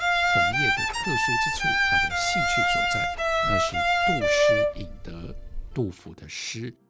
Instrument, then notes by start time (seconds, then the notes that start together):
violin
0.00 F5
0.52 G5
0.77 A5
0.93 A#5
1.04 A5
1.59 G5
2.09 F5
3.17 E5
3.73 F5
4.20 D5